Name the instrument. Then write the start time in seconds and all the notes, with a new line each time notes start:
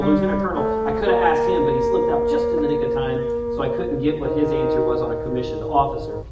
bassoon
0.00 G3
0.53 A3
1.03 A#3
4.21 D#3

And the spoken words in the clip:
lieutenant colonel. I could have asked him, but he slipped out just in the nick of time, so I couldn't get what his answer was on a commissioned officer.